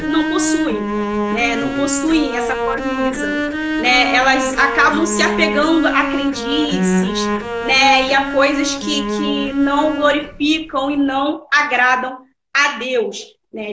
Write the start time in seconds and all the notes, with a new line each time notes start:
0.00 D#4
0.69 G#3
1.38 C#4
2.11 A#3
2.78 C4
3.16 D4
3.51 D#4
3.88 C#4
4.22 C4
4.53 A#3
4.91 G#3
5.63 C#4
6.33 A#3
6.71 F#3
7.06 G#3
7.40 A#3
7.74 C4
8.12 C#4
8.80 G#3
9.47 C#4